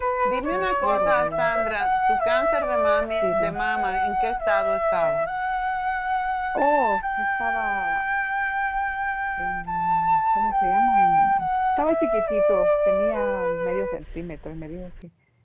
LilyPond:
\new Staff \with { instrumentName = "flute" } { \time 4/4 \tempo 4 = 137 b'4 cis''4 d''4 e''4 | fis''4 e''4 d''4 e''4 | fis''2 e''2 | fis''2. a''4 |
g''1~ | g''2 a''2 | g''2 fis''4 e''4 | d''2 b'2 | }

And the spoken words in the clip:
Dime una cosa. Sandra, tu cáncer de mami, Sí, de mama, ¿en qué estado estaba? Oh, estaba en, ¿cómo se llama? En, estaba chiquitito, tenía medio centímetro y me dijo que